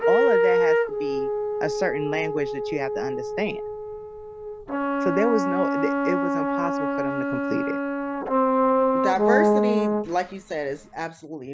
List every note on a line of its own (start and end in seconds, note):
0.00 0.87 A#4
0.87 4.67 G#4
4.67 8.26 C#4
8.26 9.15 C4
9.15 10.05 G#3